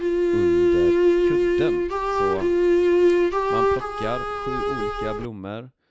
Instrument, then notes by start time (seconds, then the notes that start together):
viola
0.00 F4
1.89 G4
2.41 F4
3.32 G4
3.79 G#4